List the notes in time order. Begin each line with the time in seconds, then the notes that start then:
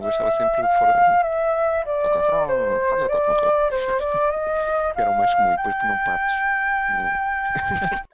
0.00 E5
0.62 F5
1.22 E5
1.85 D5
2.47 C5
3.08 D5
3.70 C5
4.00 D5
4.30 D#5
4.95 F5
5.57 G5